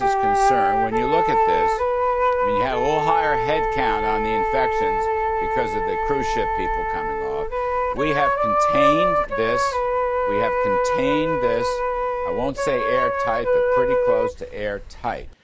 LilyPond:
\new Staff \with { instrumentName = "flute" } { \time 4/4 \tempo 4 = 134 g'2 a'2 | b'2 a'2~ | a'1~ | a'1~ |
a'8. b'4 cis''4 d''4~ d''16~ | d''8. cis''4 b'2~ b'16~ | b'1 | cis''2 b'2 | }